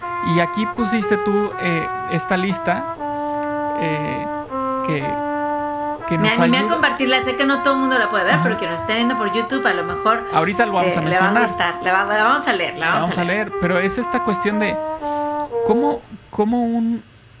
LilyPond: \new Staff \with { instrumentName = "trombone" } { \time 4/4 \tempo 4 = 120 f'4. fis'8 gis'4 fis'4~ | fis'4 e'4 d'2~ | d'4 c'4 d'2 | e'4 f'4 g'4 f'4~ |
f'4 e'4 f'4 g'4~ | g'4 f'2.~ | f'2. g'4 | f'4 dis'4 d'4 ais4 | }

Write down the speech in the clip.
Y aquí pusiste tú eh, esta lista eh, que, me animé a compartirla, sé que no todo el mundo la puede ver, pero quien nos esté viendo por YouTube, a lo mejor. Ahorita lo vamos a mencionar. Le va a gustar, la, vamos a leer, la vamos, a, leer. Pero es esta cuestión de cómo, cómo un,